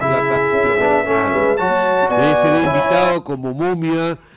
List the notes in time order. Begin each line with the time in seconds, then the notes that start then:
0.00 C#3 E4 G#4 E5
0.51 C#4
0.79 B3 D4
1.05 A3 C#4 A4
1.32 G#3 B4
1.57 F#3 F#4 C#5 A5
2.08 B3 D5 G#5
2.60 C#4 E4 C#5